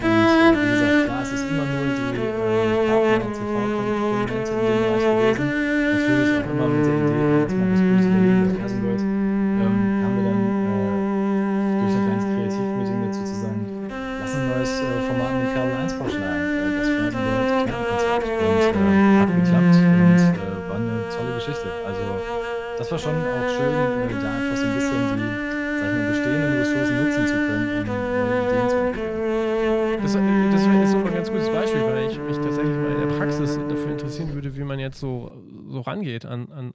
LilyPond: \new Staff \with { instrumentName = "cello" } { \time 4/4 \tempo 4 = 56 e'8 d'8 cis'4 a4 gis4 | a4 d'4 d4 fis4 | g1~ | g4 c'2 d'4 |
c'8 ais8 a8 g8 f4 ais4~ | ais4. b4 cis'4 d'8~ | d'2 b4 a4 | g4 a4 d2 | }